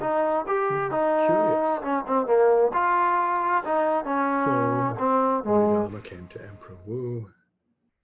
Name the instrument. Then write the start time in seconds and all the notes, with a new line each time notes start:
trombone
0.00 D#4
0.47 G4
0.91 D#4
1.81 C#4
2.07 C4
2.26 A#3
2.73 F4
3.64 D#4
4.04 C#4
4.98 C4
5.43 G#3